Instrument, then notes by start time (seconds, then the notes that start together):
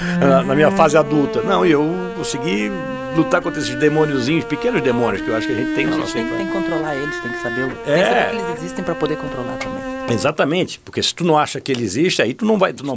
cello
0.00 F3
0.43 G3
0.86 A3
1.73 A#3
2.58 C4
3.42 D4
4.29 A#3
5.15 D#4
6.01 E4
6.84 F4
7.71 A#3
8.56 C4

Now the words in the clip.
na, na, minha fase adulta. Não, e eu consegui lutar contra esses demôniozinhos, pequenos demônios que eu acho que a gente tem a na gente nossa tem, tem que controlar eles, tem que saber, o, é. tem que saber que eles existem para poder controlar também. Exatamente, porque se tu não acha que ele existe, aí tu não vai, tu não